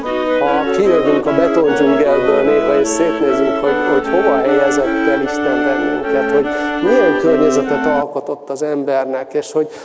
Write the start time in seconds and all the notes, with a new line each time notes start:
0.00 B3 D#4 F#4 D#5
0.26 B4
0.43 C#4 E4 C#5
0.61 F#4 A4
0.82 C4 E4 G#4 D#5
1.03 D#4 F#4
1.24 C#4 E4 E5
1.43 E4 G#4
1.62 A#3 C#4 C#5 F#5
1.85 E5
2.01 B3 F#4 D#5
2.07 B4
2.25 A3
2.43 G#3 E4 E5
2.82 A3 A4 C#5
3.25 C#4 E5
3.62 B3 D4 F#5
4.02 A3 C#4 G5
4.45 D4 F#5
4.81 C#4 E4 G5
5.21 D4 F#5
6.00 A3 C#4 G5
6.42 D4 F#5
6.82 B3 G4 G5
7.21 C4 E5
7.63 A3 A4 F#5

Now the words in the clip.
ha kijövünk a betondzsungelből néha, és szétnézünk, hogy, hogy hova helyezett el Isten bennünket, hogy milyen környezetet alkotott az embernek, és hogy,